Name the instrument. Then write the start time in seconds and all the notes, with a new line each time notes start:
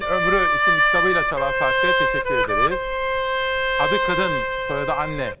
oboe
0.00 D5
1.36 C5
2.24 B4
2.48 D5
2.70 C5